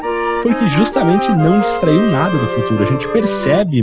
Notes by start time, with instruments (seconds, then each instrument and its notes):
0.00 bassoon A#3, clarinet F4, oboe D5, flute A#5
0.45 bassoon C4, clarinet D#4, oboe D#5, flute G#5
0.69 bassoon D4, clarinet F4
0.91 bassoon D#4, clarinet G4, oboe A#4, flute G5
1.12 bassoon C4, oboe D#5
1.37 bassoon G#3, clarinet G#4, oboe C5, flute F5
1.58 bassoon A#3
1.80 bassoon C4, clarinet G4, flute D#5
2.07 bassoon G#3
2.27 bassoon F3, clarinet G#4, flute D5
2.49 clarinet G4
2.73 bassoon D3, clarinet F4
2.97 clarinet G#4
3.17 bassoon G3, clarinet G4, oboe B4
3.39 clarinet F4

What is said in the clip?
porque justamente não distraiu nada do futuro. A gente percebe